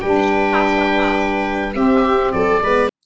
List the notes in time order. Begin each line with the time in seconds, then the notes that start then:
0.00 G3 D4 B4 G5
1.74 C4 G4 E5
2.32 F#3 A4 D5
2.62 G#3 B3 B4